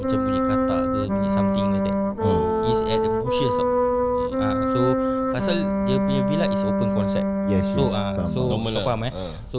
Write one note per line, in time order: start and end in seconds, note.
0.00 1.07 C4
1.07 2.14 G3
2.16 3.23 A3
3.23 4.30 B3
4.30 5.37 C4
5.37 8.58 G3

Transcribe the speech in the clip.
macam bunyi katak ke Bunyi something like that Oh. Is at the bushes tau Ah, so pasal dia punya villa is open concept. Yes, So yes. ah, Faham, so Normal kau lah. faham eh. Ah. So